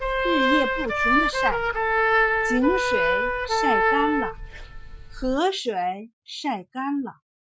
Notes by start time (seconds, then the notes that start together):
0.00 C5
0.88 D5
1.32 C5
1.51 A#4
1.74 A4
2.61 B4
3.48 A4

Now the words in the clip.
日夜不停的晒。井水晒干了，河水晒干了，